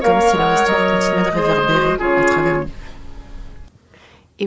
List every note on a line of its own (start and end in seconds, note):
0.00 0.31 A#3
0.00 1.33 A#4
0.00 1.32 C#5
0.00 0.35 F5
0.31 0.64 G#3
0.31 0.66 F#5
0.66 1.31 F#3
0.66 1.98 D#5
1.31 1.97 G#3
1.31 1.66 G#4
1.31 1.98 C5
1.69 1.98 F#4
1.98 2.65 C#3
1.98 2.64 F4
1.98 2.64 G#4
1.98 2.68 C#5